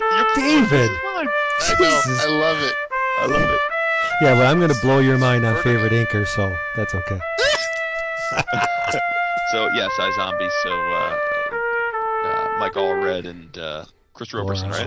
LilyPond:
\new Staff \with { instrumentName = "trumpet" } { \time 4/4 \tempo 4 = 146 a'4 c''2 d''4 | e''4 d''2 c''4 | d''4 e''4 f''4 d''4~ | d''1~ |
d''4. e''2~ e''8~ | e''8 f''2.~ f''8 | c''4 d''4 c''4 d''4 | ais'4 a'2 g'4 | }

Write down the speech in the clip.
Your David. This. I know, Jesus. I love it. I love it. Yeah, well, I'm going to blow your mind on favorite inker, so that's okay. So yes, iZombie. So uh, uh, Mike Allred and uh, Chris Roberson, right?